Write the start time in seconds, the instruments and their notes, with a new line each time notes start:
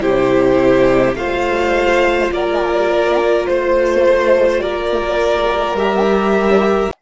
0.00 cello C3, viola E4, violin G4 C5
1.15 cello A3, viola F4, violin C5 F5
2.31 cello A#3, violin A#4 D5
3.46 cello A3, violin C5
4.61 cello A#3, violin A#4 D5
5.73 cello G3, viola G4, violin E5